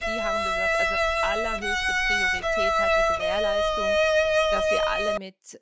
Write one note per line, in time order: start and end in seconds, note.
0.01 1.61 E5
1.61 2.41 F#5
2.42 3.19 E5
3.19 5.17 D#5